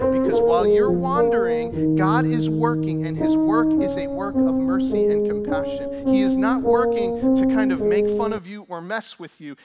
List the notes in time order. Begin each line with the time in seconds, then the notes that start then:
0.00 C4
0.31 A#3
0.58 G#3
0.86 F3
1.15 A#3
1.73 D#3
3.20 D#4
3.77 C#4
4.34 C4
4.90 G#3
5.47 C#4
6.04 C4
6.64 A#3
7.21 C4
7.78 G#3